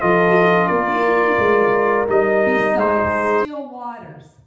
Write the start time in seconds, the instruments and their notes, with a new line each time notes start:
0.00 tuba F3, trombone F4, horn A4, trumpet D#5
0.67 tuba A#3, horn A#4, trumpet D5
1.38 tuba G#3
2.07 tuba G3, trombone D#4, trumpet D#5
2.75 tuba G#3, horn G#4, trumpet C5